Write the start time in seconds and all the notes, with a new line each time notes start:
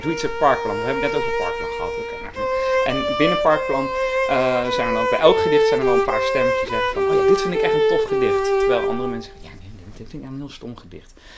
0.00 A#4
2.34 C5
2.89 D5
3.50 C5
4.64 B4
5.23 A4
5.81 G4
6.08 C5
6.68 B4
6.94 G4
7.53 A4
8.08 G4